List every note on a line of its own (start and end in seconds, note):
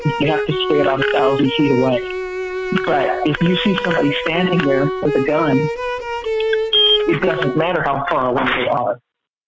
0.00 0.24 A#4
0.24 0.48 G#4
0.49 0.97 F#4
0.97 1.44 G#4
1.44 1.91 A#4
1.91 3.35 F#4
3.36 4.32 B4
4.34 5.05 F#4
5.05 5.28 G#4
5.28 5.76 A#4
5.76 6.00 B4
6.00 6.24 A#4
6.24 6.71 A4
6.71 7.19 G#4
7.22 7.70 F#4